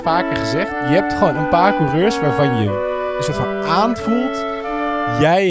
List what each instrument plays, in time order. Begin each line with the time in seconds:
0.00 bassoon C#4, clarinet E4, oboe A4, flute E5
0.67 bassoon D4, clarinet D4, flute F#5
1.33 bassoon B3, oboe B4, flute G5
1.96 bassoon A#3, clarinet C#4, oboe C#5, flute F#5
2.63 bassoon B3, clarinet F#4, oboe B4, flute D5
3.30 bassoon G3, clarinet G4, flute E5
3.94 bassoon C#4, clarinet A4, oboe E5
4.62 bassoon D4, oboe D5, flute F5